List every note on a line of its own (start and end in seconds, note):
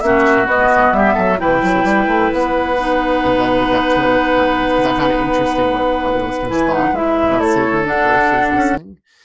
0.00 0.46 A#3
0.00 0.45 C#4
0.00 0.97 F#4
0.00 0.46 E5
0.45 1.37 B3
0.45 0.92 B3
0.45 0.92 D#5
0.92 1.15 G3
0.92 1.13 G4
0.92 1.38 E5
1.13 1.41 F#3
1.13 1.36 A4
1.37 1.62 E3
1.37 2.75 E4
1.37 7.41 B4
1.37 2.32 G5
1.62 1.84 F#3
1.84 2.07 G3
2.07 2.30 A3
2.32 6.48 B3
2.32 6.48 F#5
2.79 6.47 D#4
6.47 6.92 E3
6.47 6.70 E4
6.47 6.72 G#5
6.70 6.93 D#4
6.70 6.95 F#5
6.92 7.37 G#3
6.92 7.84 E4
6.92 7.40 E5
7.37 7.83 A3
7.37 8.77 A4
7.37 7.86 C#5
7.84 8.76 D4
7.84 8.54 D4
7.84 8.77 F#5
8.55 8.77 C#4